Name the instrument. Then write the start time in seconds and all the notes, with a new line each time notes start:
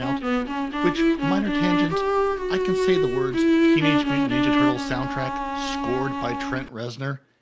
viola
0.00 C#4
0.22 B3
0.46 C#4
0.72 D4
0.95 E4
1.18 C#4
1.46 D4
1.90 G4
2.37 F#4
3.33 E4
3.81 D4
4.03 C#4
4.29 D4
4.74 C#4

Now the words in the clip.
out. Which minor tangent, I can say the words Teenage Mutant Ninja Turtles soundtrack scored by Trent Reznor